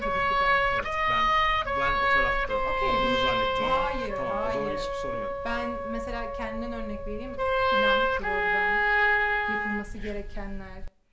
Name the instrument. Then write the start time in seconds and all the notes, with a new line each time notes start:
oboe
0.00 C#5
0.84 D#5
1.65 C#5
2.49 C5
4.08 C#5
7.37 C5
8.22 G#4